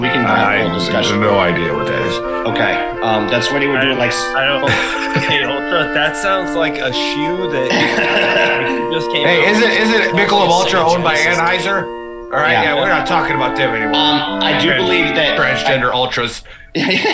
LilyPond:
<<
  \new Staff \with { instrumentName = "flute" } { \time 4/4 \tempo 4 = 122 f''4 e''4 d''4 c''4 | d''4 f''4 c''2 | g''2 a''4 f''4~ | f''2 a''4 ais''4~ |
ais''1~ | ais''1~ | ais''4 g''2 a''8 g''8 | fis''4 e''2 d''4 | }
  \new Staff \with { instrumentName = "oboe" } { \time 4/4 a'8 ais'8 c''4. ais'8 a'8 c''8~ | c''8 ais'16 a'16 ais'4 a'2 | d''4 c''8 ais'8 a'2~ | a'2 d''2~ |
d''1~ | d''1~ | d''2 c''8 ais'8 a'4~ | a'4 b'4 a'8 g'8 fis'4 | }
  \new Staff \with { instrumentName = "clarinet" } { \time 4/4 c'4. f'2~ f'8~ | f'1~ | f'4 e'2 d'4~ | d'2 f'2~ |
f'1~ | f'1~ | f'4. d'8 dis'8 e'4. | d'2 cis'4 a4 | }
  \new Staff \with { instrumentName = "bassoon" } { \time 4/4 f8 g8 a4 ais4 f8 a8 | ais8 c'8 d'8 dis'8 f'2 | b4 c'4 cis'4 d'4~ | d'4 d4 d'4 ais4~ |
ais1~ | ais1~ | ais4 b4 c'4 cis'4 | d'4 g4 a4 d4 | }
>>